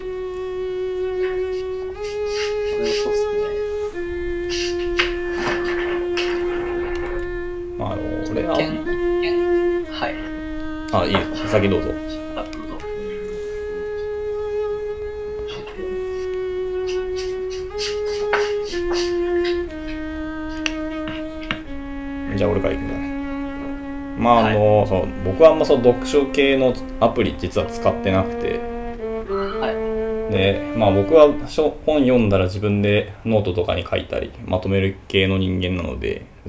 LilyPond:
\new Staff \with { instrumentName = "viola" } { \time 4/4 \tempo 4 = 61 fis'2 gis'2 | f'1 | dis'4 f'4 dis'2~ | dis'4 gis'2. |
fis'2 gis'4 f'4 | dis'2 cis'2~ | cis'4 c'2. | ais4. a16 g16 a4 d'4 | }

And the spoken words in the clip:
うん、そうですね。まあ、俺ははい。あ、いいよ。先どうぞ。あ、どうぞ。じゃあ俺からいくね。まあ、あの、そう僕はあんまそう読書系のアプリ実は使ってなくて、はい。で、まあ僕は書本読んだら自分でノートとかに書いたり、まとめる系の人間なので、